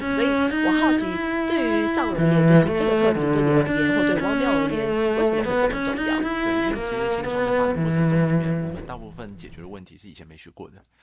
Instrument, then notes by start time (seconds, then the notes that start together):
cello
0.00 C#4
0.50 D#4
0.99 E4
2.17 E3
2.67 A3
3.15 D3
3.66 D4
4.19 C#4
4.70 A3
5.44 B3
5.72 C#4
5.97 D#4
6.22 E4
6.74 A#3
7.24 B3
7.75 E3